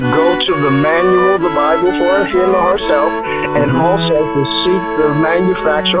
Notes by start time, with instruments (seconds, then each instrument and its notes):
0.00 cello B3, clarinet D4, saxophone F#4, oboe B4
0.45 cello A#3, clarinet F#4, saxophone C#5, oboe C#5
0.90 cello B3, oboe D5
1.14 saxophone B4
1.36 cello C#4, clarinet E4, saxophone A4, oboe E5
1.84 clarinet D4, cello D4, oboe F#5
2.08 clarinet C#4
2.29 cello G#3, clarinet B3, saxophone B4, oboe E5
2.51 oboe D5
2.76 cello A3, clarinet E4, saxophone A4, oboe C#5
3.22 cello D3, clarinet F#4, oboe B4
3.69 cello E3, clarinet E4, saxophone G#4
4.14 cello A3, saxophone A4, oboe C#5
5.55 cello G#3, clarinet F#4
5.76 cello F#3